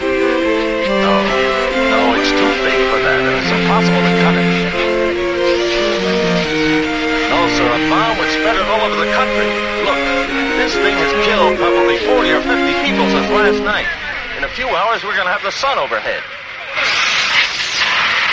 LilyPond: <<
  \new Staff \with { instrumentName = "violin" } { \time 4/4 \tempo 4 = 140 c''2 d''4 e''4 | f''4 g''8 f''8 e''2 | f''1 | cis''8 c''8 d''4 dis''4 fis''4 |
f''2 g''2 | dis''2. f''4 | fis''4 f''4 dis''4 cis''4 | dis''4 f''4 dis''2 | }
  \new Staff \with { instrumentName = "violin" } { \time 4/4 g'4 a'8 c''4 b'8 c''4~ | c''4 g'2. | a'2. c''4 | ais'1~ |
ais'2. dis''4 | c''2. cis''8 c''8 | ais'4 gis'8 cis''4 c''8 ais'4 | gis'8 fis'8 f'4 ais'4 gis'4 | }
  \new Staff \with { instrumentName = "viola" } { \time 4/4 e'2 g'2 | c'4 d'4 c'2~ | c'2. f'4~ | f'2 ais4 dis'4~ |
dis'4 d'4 dis'4 ais'4 | gis'1 | cis'8 dis'8 f'16 fis'16 gis'4 fis'8 f'4 | dis'4 cis'2 c'4 | }
  \new Staff \with { instrumentName = "cello" } { \time 4/4 c'8 b8 a4 g4 c'8 b8 | a4 b4 c'4 c4 | f2. a4 | ais4. gis8 fis8 f8 dis4 |
ais4 ais,4 dis4 dis'4 | gis2. cis'4 | ais8 c'8 cis'4 gis4 ais4 | c'4 cis'4 g4 gis4 | }
>>